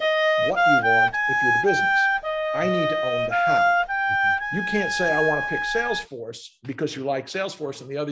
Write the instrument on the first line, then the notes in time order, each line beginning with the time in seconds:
clarinet
0.00 D#5
0.55 F5
0.82 G5
1.12 G#5
1.65 G5
2.22 D#5
3.30 F5
3.87 G5
4.39 G#5